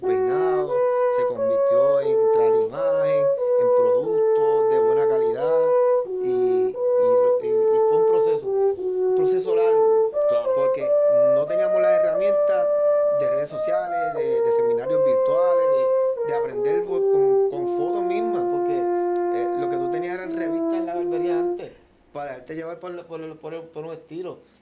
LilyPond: \new Staff \with { instrumentName = "horn" } { \time 4/4 \tempo 4 = 89 fis'4 b'4 cis''4 a'4 | cis''4 b'4 a'2 | b'4 fis'4 b'4 a'4~ | a'8 g'8 fis'4 a'4 d''8 c''8 |
d''4 dis''4 d''2 | dis''8 f''8 ais'4 c''2 | ais'8 gis'8 g'4 f'2~ | f'2 e'4 f'4 | }